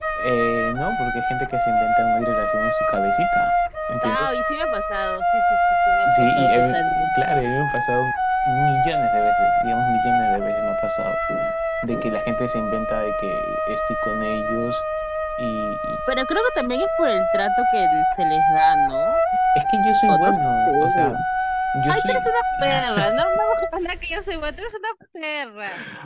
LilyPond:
\new Staff \with { instrumentName = "flute" } { \time 4/4 \tempo 4 = 81 dis''4 fis''4 f''4 dis''4 | f''4 dis''2 f''4~ | f''4 fis''4 gis''4 fis''4 | f''4 fis''4 e''2 |
dis''1~ | dis''2~ dis''8 e''4 fis''8~ | fis''8 g''4 e''8 fis''8 g''4 fis''8 | g''8 fis''2~ fis''8 e''4 | }